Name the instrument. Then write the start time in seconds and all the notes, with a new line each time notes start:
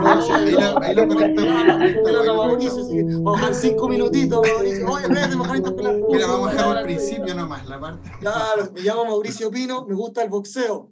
tuba
0.00 E4
0.28 D#4
0.49 C#4
0.96 D#4
1.42 E4
1.94 A3
2.42 B3
2.89 E3
3.39 B3
3.61 A3
3.86 G#3
4.07 E3
4.34 A3
4.57 G3
4.80 F#3
5.04 F3
5.54 F#3
5.78 G#3
6.01 A3
6.25 B3
6.51 C#4